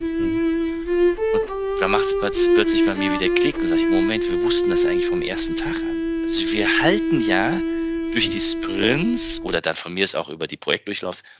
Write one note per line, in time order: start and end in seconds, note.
0.01 0.86 E4
0.86 1.16 F4
1.17 1.46 A4
1.48 2.35 G4
2.35 2.63 F4
2.63 2.93 E4
2.96 3.22 D4
3.22 3.52 F4
3.55 4.13 E4
4.13 5.30 F4
5.31 9.56 E4